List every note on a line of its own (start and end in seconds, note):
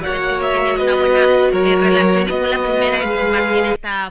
0.00 0.78 A#3
0.00 3.00 F#4
0.00 0.78 C#5
0.00 0.40 F#5
0.41 0.76 E5
0.76 1.52 B3
0.76 1.51 B4
0.76 1.51 D#5
1.51 2.27 F#3
1.51 2.26 A#4
1.51 2.27 C#5
2.28 3.02 B3
2.28 3.76 B4
2.28 3.00 D#5
3.00 3.76 G#3
3.00 3.76 G#4
3.00 3.75 F5